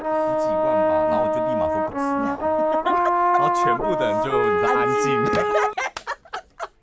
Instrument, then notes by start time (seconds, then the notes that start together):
trombone
0.00 D#4
1.90 C#4
2.40 D#4
2.84 F4
3.81 D#4
4.30 G#4